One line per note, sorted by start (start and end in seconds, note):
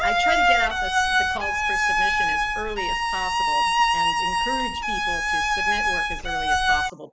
0.00 0.69 F5
0.70 1.39 F#5
1.40 2.76 G#5
2.76 4.82 A#5
4.82 6.20 G#5
6.24 6.90 F#5